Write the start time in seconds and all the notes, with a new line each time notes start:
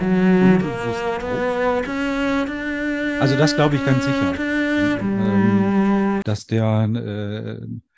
0.00 F#3
0.60 A#3
1.20 B3
1.86 C#4
2.47 D4
3.72 C#4
4.36 D4
4.99 G3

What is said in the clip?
unbewusst auf? Also das glaube ich ganz sicher. Ähm, dass der, äh,